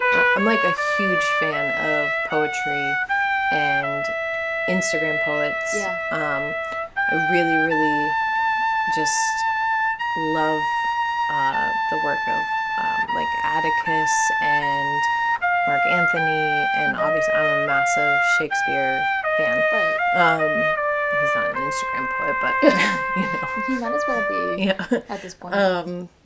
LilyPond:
\new Staff \with { instrumentName = "trumpet" } { \time 4/4 \tempo 4 = 78 b'8 cis''8 d''4 e''4 fis''4 | g''4 e''2.~ | e''4 g''4 a''2~ | a''4 ais''2 a''4~ |
a''4 ais''4 a''4 ais''4 | f''4 g''4 dis''4 f''4 | g''4 dis''4 f''8 dis''8 d''4 | c''2. d''4 | }